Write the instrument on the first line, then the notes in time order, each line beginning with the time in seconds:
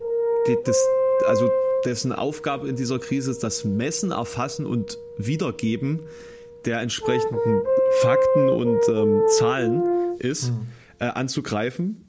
horn
0.00 A#4
0.64 C5
1.91 A#4
7.00 A4
7.33 A#4
7.65 C5
8.63 A#4
8.95 A4
9.57 F4